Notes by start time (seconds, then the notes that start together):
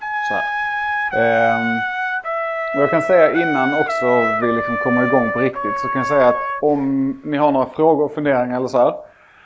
0.00 G#5
1.11 F#5
2.24 E5
3.34 F#5
3.87 E5
4.41 D5
5.54 C#5